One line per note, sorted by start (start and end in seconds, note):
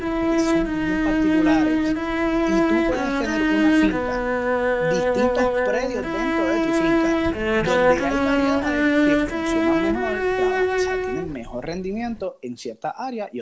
0.00 0.65 E4
0.65 1.95 D#4
1.95 2.93 E4
2.95 3.24 C#4
3.24 3.90 D#4
3.91 6.03 B3
6.03 7.33 E4
7.33 7.65 A3
7.65 7.97 B3
7.99 8.62 C#4
8.62 9.27 D4
9.30 9.94 E4
9.94 11.24 F#4